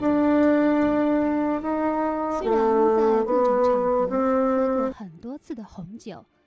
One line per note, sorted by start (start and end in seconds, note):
0.00 1.62 D4
1.62 2.44 D#4
2.44 3.25 A3
3.25 4.07 B3
4.09 4.91 C4